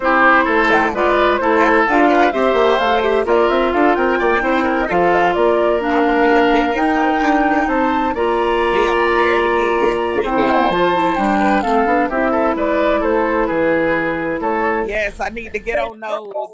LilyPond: <<
  \new Staff \with { instrumentName = "flute" } { \time 4/4 \tempo 4 = 129 c''2 d''4 c''4 | f''4 e''4 f''8 e''8 d''8 e''8 | f''8 g''2 f''4 d''8~ | d''8 f''2 g''4.~ |
g''8 a''4 ais''2~ ais''8~ | ais''2 g''4 a''4 | g''4 f''4 e''4 d''4 | c''4 b'2 cis''4 | }
  \new Staff \with { instrumentName = "oboe" } { \time 4/4 g'4 a'4 b'4 a'4~ | a'8 b'8 c''2 ais'4 | a'8 ais'8 d''8 c''8 ais'8 a'4 ais'8~ | ais'1~ |
ais'8 c''4 d''2~ d''8~ | d''2 c''2~ | c''8 b'8 a'4 g'8 a'8 b'4 | a'4 gis'2 a'4 | }
  \new Staff \with { instrumentName = "clarinet" } { \time 4/4 e'2 f'4 e'4 | f'4 g'4 a'8 g'8 f'4~ | f'4. e'4 f'4.~ | f'8 d'2 dis'4.~ |
dis'4. f'2~ f'8~ | f'2 e'4 f'8 e'8 | d'4 c'8 d'8 e'2~ | e'1 | }
  \new Staff \with { instrumentName = "bassoon" } { \time 4/4 c'4 a4 gis4 a4 | d'4 c'8 ais8 a4 ais8 c'8 | d'8 c'8 ais8 c'4 f4 ais8~ | ais2~ ais8 dis'4 d'8~ |
d'8 c'4 ais2~ ais8~ | ais2 c'4 f4 | g4 a8 b8 c'4 gis4 | a4 e2 a4 | }
>>